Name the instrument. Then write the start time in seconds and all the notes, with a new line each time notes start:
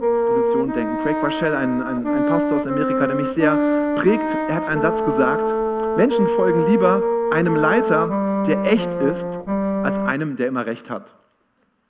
bassoon
0.00 A#3
0.66 D#4
2.03 D4
2.66 C4
3.38 D4
4.04 D#4
4.73 A3
6.08 A#3
7.44 A3
8.08 G3
8.75 F3
9.46 G3